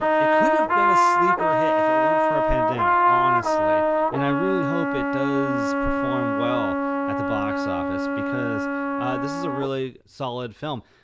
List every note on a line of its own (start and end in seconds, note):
0.01 0.69 D#4
0.69 1.38 F4
1.38 2.76 D#4
2.77 3.43 F4
3.43 4.12 D#4
4.14 9.66 C#4